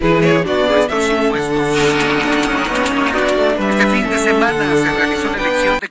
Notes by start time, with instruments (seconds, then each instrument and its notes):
0.00 cello E3, viola E4, violin G#4 B4
0.23 violin C#5
0.42 cello B3, viola D4, violin F#4 D5
0.66 violin G#4
0.88 cello A3, viola C#4, violin A4 E5
1.34 cello D3, viola D4, violin F#5
2.23 cello D4
2.46 cello C#4
2.67 cello B3, viola C#4, violin C#5
2.91 cello A#3
3.12 cello B3, viola D4, violin F#4 D5
3.35 cello A3
3.56 cello G3, violin B4 E5
4.02 cello A3, viola C#4, violin A4
4.46 cello D3, viola D4, violin F#5
4.96 cello D4
5.14 cello C#4
5.36 cello B3, violin B4 G5